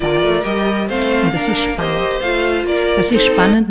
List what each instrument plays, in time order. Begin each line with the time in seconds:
0.00 cello A#3, viola F4, violin A#4 D5
0.21 cello A3
0.43 cello G3, viola G4, violin D#5
0.87 cello A3, viola C4, violin C5 F5
1.31 cello A#3, viola D4, violin A#4
1.77 viola G4, violin C5 D#5
2.20 cello A3, viola F4, violin F5
2.64 cello A#3, violin A#4 D5
3.10 cello C4, viola D#4, violin A4 C5
3.36 violin D#5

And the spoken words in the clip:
wahr ist. Und das ist spannend. Das ist spannend